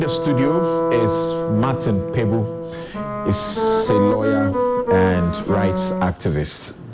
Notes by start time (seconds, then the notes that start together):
0.00 E3
2.93 G#3
3.54 A3
3.84 B3
4.20 C#4
4.51 B3
4.85 A#3
5.12 G#3
5.47 F#3